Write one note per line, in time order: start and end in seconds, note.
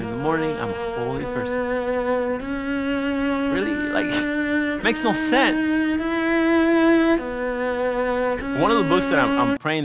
0.00 1.20 A#3
1.21 2.40 B3
2.40 3.59 C#4
3.59 4.79 D4
4.81 5.99 D#4
5.99 7.18 E4
7.18 8.38 B3
8.40 9.57 C#4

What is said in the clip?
in the morning, I'm a holy person. Really, like, makes no sense. One of the books that I'm, I'm praying